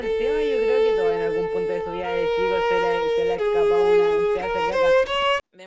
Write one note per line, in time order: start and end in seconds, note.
0.02 2.03 A4
2.03 3.38 A#4
3.38 4.39 G#4
4.41 4.72 A#4
4.72 5.05 C5
5.06 5.40 C#5